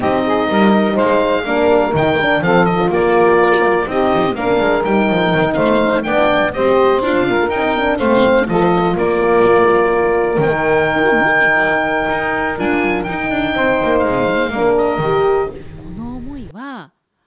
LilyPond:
<<
  \new Staff \with { instrumentName = "oboe" } { \time 4/4 \tempo 4 = 124 dis''2 f''2 | g''4 f''8 dis''8 d''2 | dis''4 f''4 g''4. f''8~ | f''8 g''4 dis''4 f''4 g''8~ |
g''8 f''4 dis''4 d''4.~ | d''4. g''2~ g''8~ | g''2 gis''4 g''4~ | g''4 f''4. dis''4. | }
  \new Staff \with { instrumentName = "saxophone" } { \time 4/4 g'8 gis'8 ais'4 c''4 ais'4~ | ais'4 a'4 ais'2 | g'4 ais'2~ ais'8 c''8~ | c''8 d''4 c''4. ais'4~ |
ais'8 c''4 a'4 ais'4.~ | ais'1~ | ais'1 | c''2 ais'2 | }
  \new Staff \with { instrumentName = "horn" } { \time 4/4 dis'2. d'4 | dis'8 d'8 c'8 f'2~ f'8 | dis'4 d'4 dis'2~ | dis'8 d'4 g'4 f'4 dis'8 |
d'8 c'4 f'2~ f'8~ | f'4. dis'2~ dis'8~ | dis'2 f'4 dis'4~ | dis'2 d'4 g'4 | }
  \new Staff \with { instrumentName = "double bass" } { \time 4/4 c'4 g4 gis4 ais4 | dis4 f4 ais2 | c'4 ais8 gis8 g8 f8 dis8 a8~ | a8 b4 c'4 d'4 dis'8~ |
dis'8 a4 f4 ais4.~ | ais4. dis2~ dis8~ | dis4 dis'4 d'4 dis'8 d'8 | c'8 ais8 gis4 ais4 dis4 | }
>>